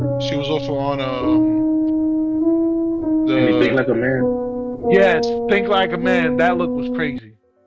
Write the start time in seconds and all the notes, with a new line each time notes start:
0.00 C#4
1.22 D#4
2.40 E4
3.02 D#4
3.57 C#4
4.18 B3
4.83 A#3
6.01 B3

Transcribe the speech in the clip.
She was also on um And you think like a man. yes, think like a man. That look was crazy.